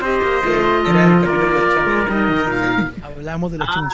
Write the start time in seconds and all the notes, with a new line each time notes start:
0.00 C4 G4 C5 D#5
0.22 A#3
0.42 A3 F4
0.83 F3 A4
1.24 A#3 A#4 D5
1.86 G#3
2.08 G3 D#4 D#5
2.28 D#3
2.45 A#2 F5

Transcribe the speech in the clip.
sí, sí, era el capítulo de los chonen. No sé si se... hablamos de los Ah, chones,